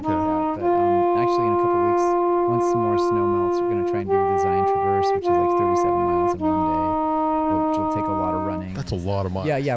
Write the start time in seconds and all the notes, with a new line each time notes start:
0.00 D#4
0.57 F4
4.04 G4
5.19 F4
6.35 D#4